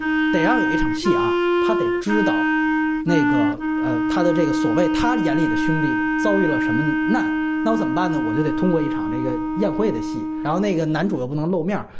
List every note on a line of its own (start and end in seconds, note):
0.00 1.01 D#4
1.02 2.03 F4
2.06 3.04 D#4
3.04 3.55 D4
3.55 11.18 D#4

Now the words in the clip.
得让有一场戏啊，他得知道那个呃他的这个所谓他眼里的兄弟遭遇了什么难。那我怎么办呢？我就得通过一场这个宴会的戏，然后那个男主又不能露面，